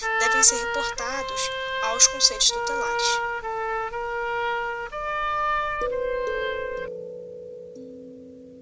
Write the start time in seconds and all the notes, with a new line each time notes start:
0.01 A4
0.46 A#4
0.96 C5
2.49 A#4
3.42 A4
3.91 A#4
4.91 D5
5.90 C5